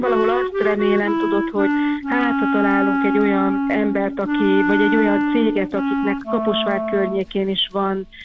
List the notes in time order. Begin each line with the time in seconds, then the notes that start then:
0.00 F#4
0.51 G4
0.76 F#4
1.02 E4
1.53 D4
2.00 C#4
4.23 D4
5.70 C#4
6.23 A3